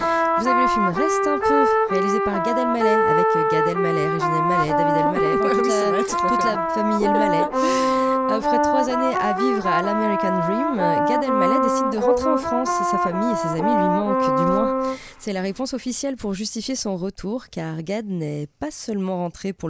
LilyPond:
\new Staff \with { instrumentName = "trombone" } { \time 4/4 \tempo 4 = 128 e'4 f'4 g'4 a'4 | g'4 e'4 a'2 | g'4 f'4 d'4 g'4~ | g'4 f'4 e'4 d'4 |
c'2 d'4 e'8 fis'8 | g'8 f'8 e'2 d'4 | c'4. b8 c'8 e'8 f'4 | e'4 d'4 c'2 | }